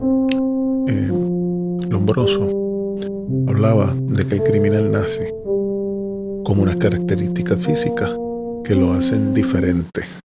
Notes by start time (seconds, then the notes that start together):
0.00 C4
1.08 F3
2.18 G3
3.27 C3
4.36 A3
5.44 G3
6.55 F3
7.64 A#3
8.73 C4